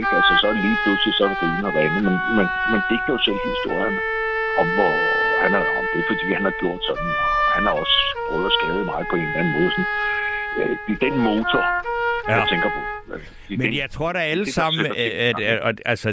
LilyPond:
\new Staff \with { instrumentName = "oboe" } { \time 4/4 \tempo 4 = 147 g'4 gis'2 g'4 | gis'4 fis'2. | b'4 a'2.~ | a'1~ |
a'4 d''2 cis''4 | ais'2 gis'2~ | gis'2. ais'4 | f'4 ais'4 gis'2 | }